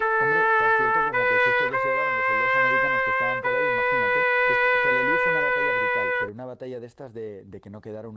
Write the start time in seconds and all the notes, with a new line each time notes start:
0.00 A4
1.12 B4
1.72 C5
3.43 B4